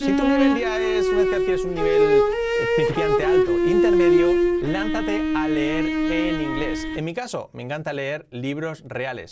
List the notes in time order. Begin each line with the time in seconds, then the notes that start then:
0.00 C#4
0.58 F#4
1.76 G#4
2.32 A#4
2.95 G#4
3.21 F#4
3.45 F4
4.65 D#4